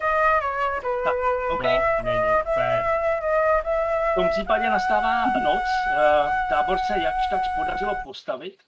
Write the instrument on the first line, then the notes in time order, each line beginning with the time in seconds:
flute
0.00 D#5
0.40 C#5
0.82 B4
1.62 E5
2.03 D#5
2.45 E5
3.21 D#5
3.63 E5
4.46 F#5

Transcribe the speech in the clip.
OK. To není fair. V tom případě nastává noc, eh, tábor se jakž tak podařilo postavit.